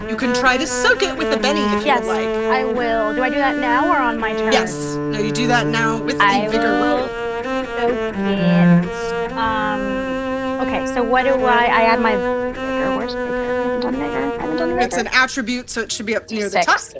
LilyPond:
\new Staff \with { instrumentName = "cello" } { \time 4/4 \tempo 4 = 129 a8 b8 c'8 b8 c'8 a8 gis4 | a2 d'2~ | d'4 a4 d2~ | d2 d'4 ais4 |
c'8 ais8 a8 g8 f4 ais4 | c'1 | b8 a8 b2 c'4 | b2 ais4 b4 | }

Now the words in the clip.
You can try to soak it with a Benny if you Yes, would like. I will. Do I do that now or on my turn? Yes. No, you do that now with a I vigor will roll. soak it. Um. Okay. So what do I? I add my vigor. Where's vigor? We haven't done vigor. I haven't done vigor. It's an attribute, so it should be up near the top.